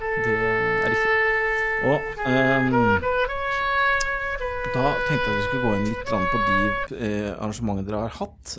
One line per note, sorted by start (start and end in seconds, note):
0.00 2.16 A4
2.16 2.71 G#4
2.71 2.99 A#4
3.02 3.28 B4
3.28 4.38 C#5
4.40 6.05 B4
6.05 6.87 C#5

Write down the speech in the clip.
Det er riktig. Og um, da tenkte jeg at vi skulle gå inn litt på de eh, arrangementene dere har hatt.